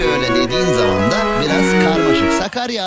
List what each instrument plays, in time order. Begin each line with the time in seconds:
0.00 cello B2, viola D#4, violin F#4 B4
0.23 viola E4, violin C#5
0.47 cello B3, viola F#4, violin B4 D#5
0.73 cello A#3
0.96 cello G#3, viola G#4, violin E5
1.44 cello F#3, viola C#4, violin A#4 F#5
1.70 viola D#4
1.92 cello C#4, viola E4, violin G#4 E5
2.19 violin A#4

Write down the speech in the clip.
böyle dediğin zaman da biraz karmaşık. Sakarya